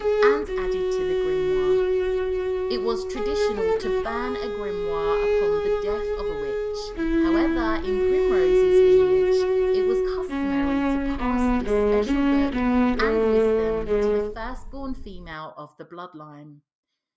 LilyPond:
\new Staff \with { instrumentName = "viola" } { \time 4/4 \tempo 4 = 134 gis'4 fis'2.~ | fis'2. gis'4 | a'8 fis'8 gis'2.~ | gis'2.~ gis'8 e'8~ |
e'4. fis'2~ fis'8~ | fis'2. cis'4~ | cis'4 b4 gis4 cis'4 | b4 a2 gis4 | }